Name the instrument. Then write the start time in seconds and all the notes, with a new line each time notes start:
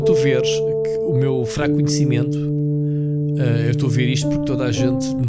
tuba
0.00 A3
1.58 D3
4.21 D4
4.76 C4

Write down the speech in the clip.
tu veres o meu fraco conhecimento Uh, eu estou a ver isto porque toda a gente me